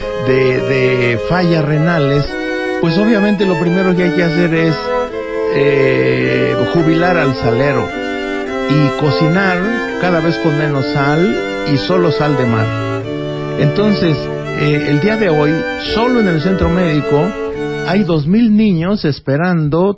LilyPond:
<<
  \new Staff \with { instrumentName = "violin" } { \time 4/4 \tempo 4 = 106 dis''2. e''4 | fis''4 gis''4 a''8 g''8 fis''4 | e''4 c''2 d''4 | e''4 f''2 e''4 |
f''4 g''2 f''4~ | f''8. g''16 e''2 d''4~ | d''4. e''8 fis''4 g''4 | fis''4 e''2 fis''4 | }
  \new Staff \with { instrumentName = "horn" } { \time 4/4 c''4 cis''4 c''4 cis''4 | b'2 a'2 | b'4 a'2 g'4~ | g'4 a'4 g'2 |
c''8 a'8 ais'4 a'2 | b'4 a'4. g'8 fis'4~ | fis'4. g'8 a'4 b'4 | fis'4 b'4 a'2 | }
  \new Staff \with { instrumentName = "cello" } { \time 4/4 gis'4 ais'4 gis'2 | fis'4 e'2 d'4 | b4 e'2 d'4 | c'2 d'4 c'4~ |
c'8 f'4 e'4. d'4~ | d'4. b8 cis'4 a4~ | a2 d'2~ | d'2 cis'4 a4 | }
  \new Staff \with { instrumentName = "tuba" } { \time 4/4 gis4 g4 gis4 cis'4 | dis'4 e'4 cis'4 d'4 | gis4 a2 b4 | c'4 a4 b4 c'4 |
a8 f8 c'4 cis'4 d'4 | g4 a4 a,4 d4~ | d2 d'8 cis'8 b4 | a4 g4 a4 d4 | }
>>